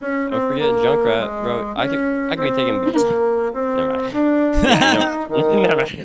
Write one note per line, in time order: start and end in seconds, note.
0.01 0.30 C#4
0.30 0.59 C4
0.59 1.18 A#3
1.18 1.76 G#3
1.76 2.35 C#4
2.36 2.94 C4
2.94 3.52 A#3
3.53 4.12 C4
4.12 4.70 D4
4.70 5.29 D#4
5.29 5.87 D#3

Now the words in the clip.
Don't forget Junkrat, bro. I could I could be taking. Never mind. Yeah, never mind.